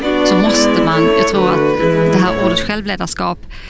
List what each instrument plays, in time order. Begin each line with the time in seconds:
0.00 cello B3, viola D4, violin F#4 D5
0.45 cello G#3, viola B3, violin E4
0.89 cello A3, viola A3, violin C#5
1.32 cello D3, violin F#4 B4
1.78 cello E3, viola G#3, violin E4
2.21 cello A2, viola E3, violin C#5